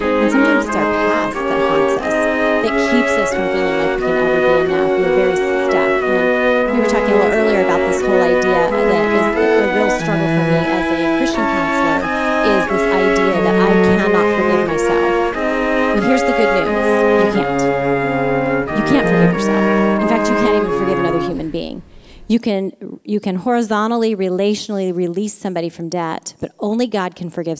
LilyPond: <<
  \new Staff \with { instrumentName = "trumpet" } { \time 4/4 \tempo 4 = 90 gis'8 ais'8 c''4 cis''4 dis''4 | e''4 fis''4 dis''4 fis''4~ | fis''8 e''8 dis''4 e''2 | dis''4 e''4 fis''4 gis''4~ |
gis''4 a''4 gis''4 e''4 | dis''2 cis''4 dis''4 | f''4 dis''4 f''2 | dis''4 cis''4 c''4 cis''4 | }
  \new Staff \with { instrumentName = "viola" } { \time 4/4 dis'4 gis'4 g'4 gis'4~ | gis'4 fis'2.~ | fis'2 gis'4 fis'4~ | fis'4 gis'4 a'8 b'4.~ |
b'4 cis''4 dis''4 cis''4~ | cis''4 c''4 ais'4 gis'4~ | gis'1 | g'8 gis'8 ais'4 gis'2 | }
  \new Staff \with { instrumentName = "horn" } { \time 4/4 c'8 cis'8 dis'4 cis'4 dis'4 | cis'2 b4 cis'8 b8 | cis'4 b2 cis'4 | b4. e'4 dis'8 e'4~ |
e'2 dis'4 gis'4 | a'4 gis'8 fis'8 f'4 dis'4 | cis'4 c'4 cis'4 c'4 | ais4 dis'2 f'4 | }
  \new Staff \with { instrumentName = "cello" } { \time 4/4 gis2 ais4 c'4 | cis'4 ais4 b4 ais4~ | ais4 b4 gis4 ais4 | b4 gis4 b4 e4 |
e'4 cis'4 c'4 cis'4 | fis4 gis4 ais4 c'4 | cis'4 gis4 cis2 | dis8 f8 g4 gis4 cis4 | }
>>